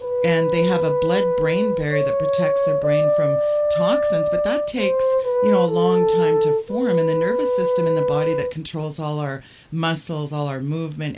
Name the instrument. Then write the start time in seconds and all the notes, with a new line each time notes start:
horn
0.00 B4
1.89 C#5
2.82 D5
4.76 C5
5.23 B4
5.68 A4
6.68 B4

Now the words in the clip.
And they have a blood brain barrier that protects their brain from toxins but that takes you know a long time to form. And the nervous system in the body that controls all our muscles all our movement